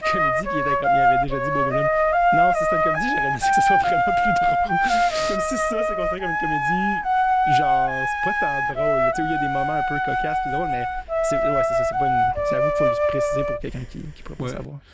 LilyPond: \new Staff \with { instrumentName = "flute" } { \time 4/4 \tempo 4 = 141 dis''4 cis''4 f''4 cis''4 | dis''4 f''4 dis''4 gis''4 | g''4 f''2 g''8 f''8 | dis''2~ dis''8 gis''4.~ |
gis''8 fis''2 gis''4.~ | gis''8 e''4 fis''2~ fis''8~ | fis''2 e''2 | fis''4 d''2. | }